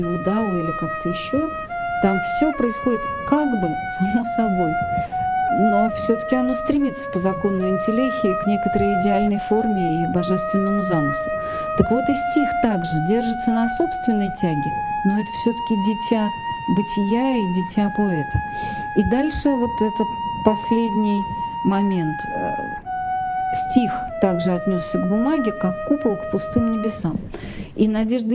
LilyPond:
\new Staff \with { instrumentName = "flute" } { \time 4/4 \tempo 4 = 71 dis''2 f''4 cis''4 | fis''4 f''4 fis''8 f''8 dis''4 | cis''4 dis''4 f''4 fis''4 | dis''2 f''4 fis''4~ |
fis''4 gis''4 ais''2~ | ais''4 gis''2 ais''4~ | ais''2 gis''4 fis''4~ | fis''8 e''8 dis''2. | }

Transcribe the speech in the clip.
его Дау, или как-то еще– там все происходит как бы само собой. Но все-таки оно стремится по закону интеллихии к некоторой идеальной форме и божественному замыслу. Так вот и стих также держится на собственной тяге, но это все-таки дитя бытия и дитя поэта. И дальше вот это последний момент. Стих также отнесся к бумаге, как купол к пустым небесам. И Надежда